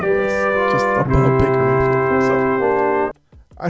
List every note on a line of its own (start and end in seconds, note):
0.00 1.04 G3
0.00 0.53 G4
0.00 1.06 B4
0.00 1.03 D5
0.54 1.06 F4
1.04 2.08 C3
1.04 2.60 E4
1.04 3.11 G4
1.04 3.11 C5
2.09 2.59 C4
2.59 3.10 A#3
2.59 3.11 D4